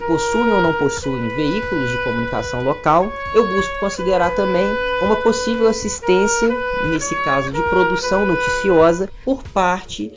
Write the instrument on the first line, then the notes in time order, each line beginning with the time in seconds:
oboe
0.00 A#4
1.02 B4
3.00 C#5
3.97 B4
6.02 A#4
6.48 B4
7.00 C#5
7.53 A#4
8.02 B4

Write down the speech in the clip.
possuem ou não possuem veículos de comunicação local, eu busco considerar também uma possível assistência, nesse caso de produção noticiosa, por parte